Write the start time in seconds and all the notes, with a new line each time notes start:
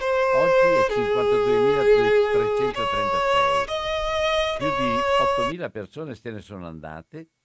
0.00 C5
0.89 G#4
2.74 C#5
3.67 D#5
4.60 C#5